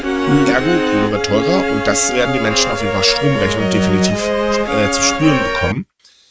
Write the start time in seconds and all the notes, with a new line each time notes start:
0.00 A#3 C#4 F#4 F#5
0.57 C4 D#4 G#4
1.11 C#4 F5
2.18 G#4 C#5
2.48 C4
2.75 A#3 A#4
3.33 G#3
3.58 F#3 D#5
4.09 G#3 G#4
4.17 C5
4.65 C#4 C#5 F5
5.20 C4 A#4 G5
5.49 A#3